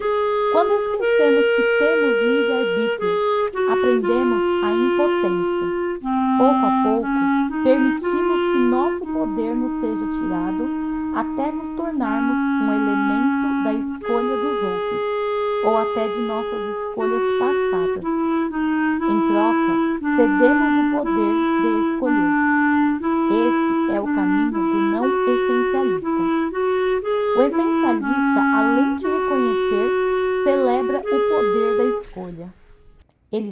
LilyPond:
\new Staff \with { instrumentName = "clarinet" } { \time 4/4 \tempo 4 = 60 gis'4 ais'2 gis'8 fis'8 | f'2 c'4 cis'8 dis'8 | f'4 dis'2. | cis'2 gis'2~ |
gis'4 fis'4 e'8 dis'8 e'4 | d'4 e'4 d'4 e'4 | d'8 e'8 fis'4 e'8 fis'8 gis'8 e'8 | cis'4 fis'2 gis'4 | }